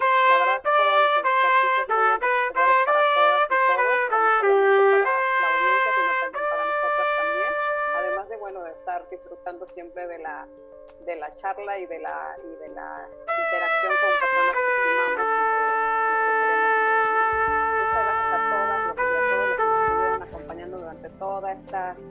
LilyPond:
\new Staff \with { instrumentName = "trumpet" } { \time 4/4 \tempo 4 = 95 c''4 d''4 c''4 a'8 b'8 | c''8 d''4 c''8 b'8 a'8 g'4 | c''2 d''2~ | d''4 c''2.~ |
c''1~ | c''4 e''4 d''8 c''8 b'4 | a'1~ | a'2 b'4 a'4 | }